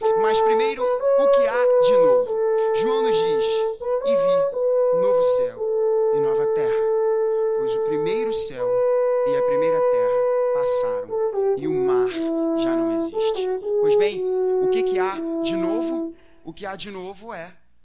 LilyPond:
\new Staff \with { instrumentName = "horn" } { \time 4/4 \tempo 4 = 119 a'4. b'8 cis''4 b'4~ | b'8 a'2. b'8 | cis''4 b'2 a'4~ | a'1~ |
a'4 b'2.~ | b'2 a'8 g'8 fis'4 | e'2 a'8 fis'8 gis'4 | fis'2 e'2 | }